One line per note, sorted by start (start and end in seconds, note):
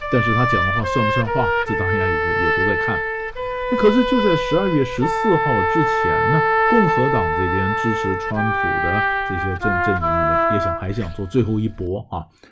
0.00 0.83 D5
0.83 1.24 C5
1.26 1.65 A#4
1.65 3.32 A4
3.35 5.00 B4
5.00 8.34 A4
8.34 9.59 G4
9.60 9.99 F4
9.99 10.83 E4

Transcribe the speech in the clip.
但是他讲的话算不算话，这大家也也都在看。那可是就在十二月十四号之前呢，共和党这边支持川普的这些阵阵营里面也想还想做最后一搏啊。